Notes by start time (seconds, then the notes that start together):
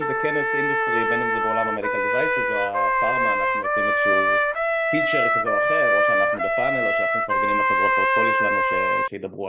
0.00 A4
1.82 B4
2.73 C5
3.63 D5
4.55 E5
5.45 D5
6.38 E5
7.29 C5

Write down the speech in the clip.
איזה כנס industry בין אם זה בעולם ה medical devices או הפארמה אנחנו עושים איזשהו פיצ'ר כזה או אחר, או שאנחנו בפאנל, או שאנחנו מפרגנים לחברות פורטפוליו שלנו ש... שידברו